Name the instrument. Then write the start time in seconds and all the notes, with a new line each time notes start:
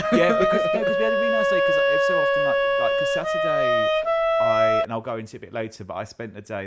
clarinet
0.00 D#5
0.79 C#5
3.22 D#5
4.04 E5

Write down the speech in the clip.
yeah, because no, because we had a really nice day. Because if so often, like, like, because Saturday, I and I'll go into it a bit later, but I spent the day.